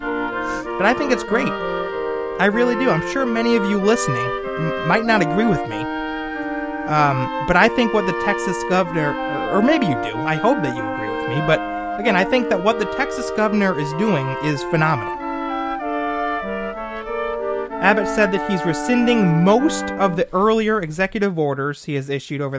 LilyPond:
<<
  \new Staff \with { instrumentName = "flute" } { \time 4/4 \tempo 4 = 95 ais'8 c''8 d''4 dis''8 d''8 c''4~ | c''4 d''2 dis''4 | f''4 g''2 a''4 | ais''2 a''8 g''8 f''4 |
g''2 f''4. dis''8~ | dis''4. ais''4. a''4~ | a''8 g''8 f''4 e''4 d''4 | e''4 fis''2 b'4 | }
  \new Staff \with { instrumentName = "oboe" } { \time 4/4 f'4 ais'2. | a'4 ais'4 d''4 c''4 | ais'2. c''4 | d''2 c''4. ais'8~ |
ais'4 c''2 ais'4~ | ais'2 c''4. d''8 | e''4 d''4. cis''8 d''8 d'8 | a'2. g'4 | }
  \new Staff \with { instrumentName = "clarinet" } { \time 4/4 d'8 dis'8 f'4 g'2 | f'2 g'2 | f'4 dis'2. | f'2 dis'4 f'4 |
dis'2. d'4 | g'2. f'4 | e'4 a'4 ais'8 a'4 g'8 | cis'4 d'2. | }
  \new Staff \with { instrumentName = "bassoon" } { \time 4/4 ais,4 ais8 a8 g8 f8 dis4 | f4 ais4 b4 c'4 | d'4 dis'4 d'4 c'4 | ais2 c'4 d'4 |
dis'8 d'8 c'8 ais8 gis4 ais4 | dis2 e'4 f'4 | cis'4 d'4 g8 a8 ais4 | a4 d'4 d4 g4 | }
>>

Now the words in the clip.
But I think it's great. I really do. I'm sure many of you listening m- might not agree with me, um, but I think what the Texas governor, or, or maybe you do, I hope that you agree with me, but again, I think that what the Texas governor is doing is phenomenal. Abbott said that he's rescinding most of the earlier executive orders he has issued over